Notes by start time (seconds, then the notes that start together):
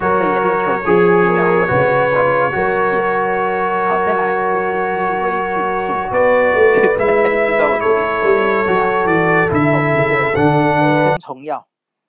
0.00 F#3 F#4 A#4 C#5
0.84 F3 G#4
1.28 A#4
1.67 C#3 F#4 B4
2.14 F4
2.51 F#3 F#4 A#4
6.11 B3 B4 D5
6.54 A3
6.97 G#3 E4 E5
7.80 A3 A4 C#5
8.23 G3
8.66 F#3 F#4
9.05 E3 D5
9.49 D3 E4 E5
9.93 C#3
10.35 D3 D4 F#5
10.80 B4